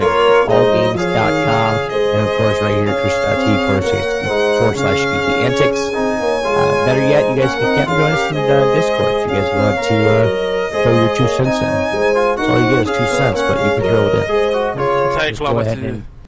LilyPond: <<
  \new Staff \with { instrumentName = "violin" } { \time 4/4 \tempo 4 = 126 cis''4 dis''4 f''2 | dis''2 f''2 | fis''2 f''4. cis''8 | gis''2.~ gis''8 fis''8~ |
fis''8 f''4 dis''2 f''8~ | f''4. dis''2~ dis''8 | gis''2 fis''4 f''4 | fis''8 f''8 dis''2 cis''4 | }
  \new Staff \with { instrumentName = "horn" } { \time 4/4 ais'4 c''4 cis''2 | c''2 cis''2~ | cis''4 c''4 gis'2~ | gis'4 cis''4. c''4 ais'8~ |
ais'8 gis'8 ais'8 c''2 cis''8~ | cis''2~ cis''8 c''4 cis''8 | dis''8 cis''8 c''4 ais'8 c''8 cis''4~ | cis''2 c''4 gis'4 | }
  \new Staff \with { instrumentName = "trombone" } { \time 4/4 f'4 dis'4 gis'2~ | gis'1 | ais'4 dis'4 cis'2~ | cis'8 dis'4 f'4 dis'4 cis'8 |
dis'8 f'8 g'8 gis'2~ gis'8~ | gis'8 ais'2 gis'4. | dis'4. f'8 fis'4 gis'4 | cis'4 ais'4 gis'8 fis'8 f'4 | }
  \new Staff \with { instrumentName = "tuba" } { \time 4/4 ais4 gis8 fis8 f8 dis8 cis4 | gis2 cis'4 c'4 | ais4 gis4 cis4 cis'4~ | cis'8 c'8 ais8 gis2 ais8 |
c'8 cis'4 gis2 cis'8 | c'8 ais8 gis8 fis4 gis4 ais8 | c'4 gis4 dis'4 cis'8 b8 | ais8 gis8 fis4 gis4 cis4 | }
>>